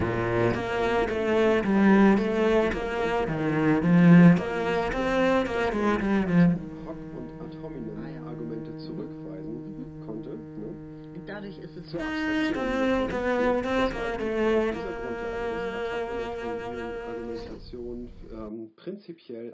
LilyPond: \new Staff \with { instrumentName = "cello" } { \time 4/4 \tempo 4 = 110 ais,4 ais4 a4 g4 | a4 ais4 dis4 f4 | ais4 c'4 ais8 gis8 g8 f8 | dis1~ |
dis1~ | dis2 dis'4 c'4 | b4 c'8 ais8 a4 ais4~ | ais1 | }